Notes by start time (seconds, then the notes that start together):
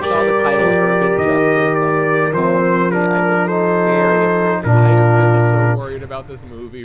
0.00 G3 G4 A#4 D5
0.59 F3
1.17 D#3 D#5
1.75 D5
2.32 F3 C4 C5
2.90 D4 A#4
3.44 D#4 A4 C5
4.63 A#2 D4 F4 A#4